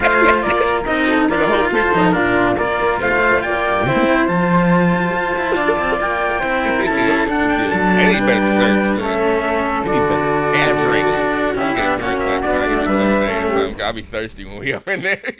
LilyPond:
<<
  \new Staff \with { instrumentName = "trumpet" } { \time 4/4 \tempo 4 = 140 f''4 d''4 dis''4 d''4 | c''4 ais'4 d''4 f''4 | g''2 a''2~ | a''2 g''2 |
a''4 fis''8 g''8 a''4 g''4~ | g''4 e''2 d''4~ | d''2. e''4 | fis''8 e''8 d''4 e''2 | }
  \new Staff \with { instrumentName = "flute" } { \time 4/4 c''4 ais'4. a'8 ais'4 | a'4 f'4 ais'4 c''4 | d''4 c''2.~ | c''4 d''2 c''8 ais'8 |
a'2. b'4~ | b'4 a'2.~ | a'2. g'4 | fis'2 b'4 a'8 g'8 | }
  \new Staff \with { instrumentName = "cello" } { \time 4/4 f'2 dis'4 f'4~ | f'8 dis'8 d'4 f'2~ | f'4 e'4 f'2~ | f'2. e'4~ |
e'4 d'2.~ | d'4 cis'2 fis'4~ | fis'2. e'8 d'8 | cis'4 d'2 cis'4 | }
  \new Staff \with { instrumentName = "cello" } { \time 4/4 a4 ais4 c'4 d'8 dis'8 | f'8 f8 ais,4 ais4 a4 | ais4 c'4 f2 | f'8 e'8 d'8 c'8 ais4 c'4 |
cis'4 d'4 fis4 g4~ | g4 a2 d4~ | d2 d'4 cis'8 b8 | ais4 b8 a8 g4 a4 | }
>>